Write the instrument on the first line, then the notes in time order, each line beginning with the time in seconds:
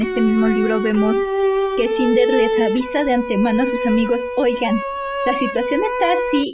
violin
0.01 F#4
0.94 G4
1.84 A4
2.79 B4
4.64 C#5
5.56 B4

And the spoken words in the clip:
este mismo libro vemos que Cinder les avisa de antemano a sus amigos, oigan, la situación está así